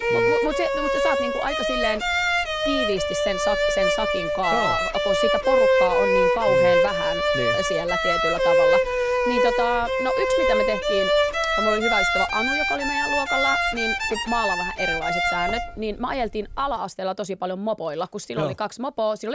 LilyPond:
\new Staff \with { instrumentName = "violin" } { \time 4/4 \tempo 4 = 122 ais'4 cis''2 dis''4 | f''4 dis''4 d''2~ | d''4 e''4 d''4 c''4 | b'4 c''4 d''2 |
e''4 c''4 b'2 | c''2 d''4 e''4 | f''4 g''4 a''4 f''4 | g''8 a''16 ais''16 a''4 g''8 f''4. | }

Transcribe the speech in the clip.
Mutta mut se, mut sä saat niinku aika silleen tiiviisti sen, sak, sen sakin kaa, kun sitä porukkaa on niin kauhean mm. vähän niin. siellä tietyllä tavalla. Niin tota, no yksi mitä me tehtiin, ja mulla oli hyvä ystävä Anu, joka oli meidän luokalla, niin kun maalla on vähän erilaiset säännöt, niin me ajeltiin ala-asteella tosi paljon mopoilla, kun silloin oli kaksi mopoa, silloin